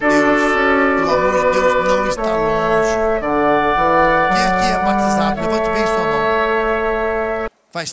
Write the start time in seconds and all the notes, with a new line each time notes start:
0.00 D4 F#4 A4 D5
0.53 C#4
1.07 B3 B4
2.15 A3 A4 C#5 E5
3.21 D3 D5 F#5
3.76 E3
4.28 F#3
4.81 G3
5.35 A3 C#5 E5